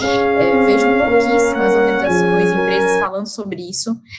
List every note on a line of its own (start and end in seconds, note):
0.00 0.50 C#4
0.00 3.06 C#4
0.00 1.02 G#4
0.00 1.53 F5
0.50 1.01 C4
1.04 2.07 A#3
1.04 2.06 A#4
1.54 2.04 F#5
2.04 2.54 F3
2.04 2.54 G#4
2.04 3.06 G#5
2.54 3.05 F#3
2.54 3.05 A#4